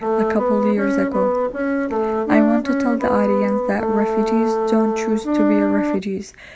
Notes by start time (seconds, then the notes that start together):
0.00 A3
0.36 B3
0.76 C#4
1.11 B3
1.53 C#4
1.90 A3
2.25 D4
2.62 C#4
2.99 B3
3.78 A3
5.23 D4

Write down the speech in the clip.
a couple years ago. I want to tell the audience that refugees don't choose to be refugees.